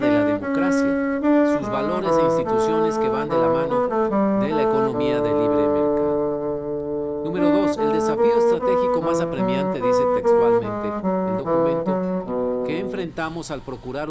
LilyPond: \new Staff \with { instrumentName = "bassoon" } { \time 4/4 \tempo 4 = 147 d'4 cis'2 d'4 | gis4 e4 a2 | e4 b8 a8 g4 a4 | d1~ |
d2 d'4 a4 | ais4 b4 e4 fis4 | b4 ais4 gis4 fis4 | e4 fis4 b,2 | }